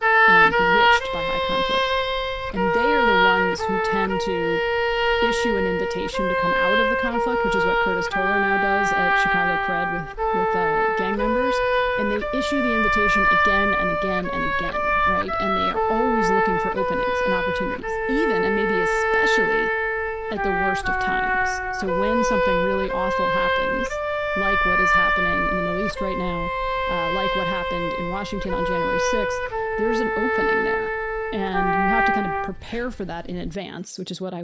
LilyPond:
\new Staff \with { instrumentName = "oboe" } { \time 4/4 \tempo 4 = 59 a'8 ais'8 c''4. ais'4 a'8 | ais'2 c''4 ais'4 | g'2 a'4 b'4 | d''2 cis''8 d''8 e''8 a'8~ |
a'8 b'4 a'2~ a'8 | g'8 fis'4 b'4 c''4 d''8~ | d''4. c''2~ c''8 | b'4 a'2 g'4 | }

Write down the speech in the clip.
and bewitched by high conflict. And they are the ones who tend to issue an invitation to come out of the conflict, which is what Curtis Toler now does at Chicago Cred with, with uh, gang members. And they issue the invitation again and again and again, right? And they are always looking for openings and opportunities, even and maybe especially at the worst of times. So when something really awful happens, like what is happening in the Middle East right now, uh, like what happened in Washington on January 6th, there's an opening there. And you have to kind of prepare for that in advance, which is what I